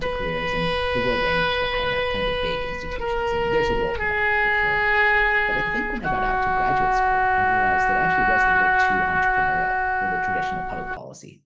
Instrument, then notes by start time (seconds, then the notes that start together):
oboe
0.01 B4
2.99 A#4
3.98 G#4
6.03 F#4